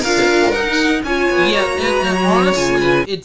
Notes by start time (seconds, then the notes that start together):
0.00 D4 F4 A#4 F5
0.51 D#4 F#5
1.03 C#4 F4 C#5 G#5
1.30 B3
1.53 A#3 F#4 A#5
1.79 G#3 B4
2.01 F#3 C#5
2.55 C#3 F4 G#5
2.79 B4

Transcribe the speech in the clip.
Yes. Sith Lords. Yeah, and uh, honestly, it